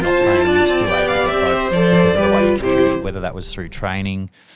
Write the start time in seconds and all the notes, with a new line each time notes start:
0.00 F4 C5 A5
0.25 E4
0.45 D4 D5
0.69 C4
0.86 B3 G4 G5
1.07 F5
1.27 C4 E5
1.53 C5
1.70 F3 A4 D5
2.16 G3 G4 B4
2.37 F4
2.57 C3 G4 C5
2.64 E4